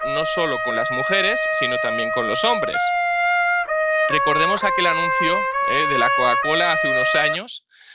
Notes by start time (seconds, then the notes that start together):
0.00 D#5
2.72 F5
3.67 D#5
4.10 C#5
4.61 C5
5.52 C#5
6.42 D#5